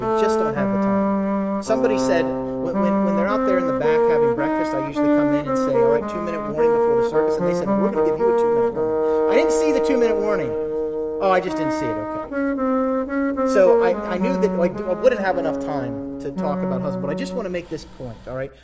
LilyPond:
\new Staff \with { instrumentName = "bassoon" } { \time 4/4 \tempo 4 = 110 a4 g2 c4~ | c4 g4 c'4 ais4 | dis'4 d'4 c'8 ais8 gis4 | ais4 dis8 f8 g8 dis8 ais4 |
dis1~ | dis4 dis'4. cis'8 c'4 | cis'8 c'8 ais8 gis8 fis4 gis4 | cis2 fis2 | }